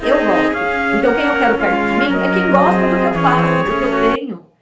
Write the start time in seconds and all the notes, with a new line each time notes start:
0.00 C4 D#4 G#4 D#5
0.53 C#4 F5
1.02 A#3 A#4 F#5
1.58 G#3 F4 F5
2.08 F#3 A#4 D#5
2.62 C4 G#4
3.12 E3 C#4 C#5
3.39 C4
3.68 A3 C#4
3.91 F#4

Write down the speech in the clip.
Eu gosto. Então, quem eu quero perto de mim é quem gosta do que eu faço, do que eu tenho,